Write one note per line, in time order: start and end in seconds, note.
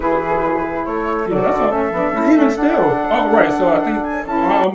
0.00 0.85 E3
0.00 1.24 E4
0.00 0.87 G#4
0.00 0.85 B4
0.85 1.29 A3
0.85 4.64 A4
0.85 1.27 C#5
1.29 1.50 F#3
1.29 1.69 F#4
1.29 1.71 D5
1.50 1.70 D3
1.69 1.91 A3
1.69 1.90 C#4
1.69 2.55 E5
1.92 2.11 B3
1.92 2.13 D4
2.11 2.32 C#4
2.11 2.34 E4
2.35 2.56 A3
2.35 2.54 C#4
2.54 4.24 D4
2.54 4.25 D4
2.54 4.03 F#5
4.03 4.25 G#5
4.25 4.64 C#4
4.25 4.64 E4
4.25 4.64 A5